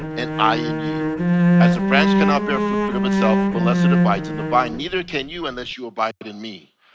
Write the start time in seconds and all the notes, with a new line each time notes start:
0.00 D#3
1.18 F3
1.77 G3
2.34 G#3
2.91 G3
3.55 F3
4.14 D#3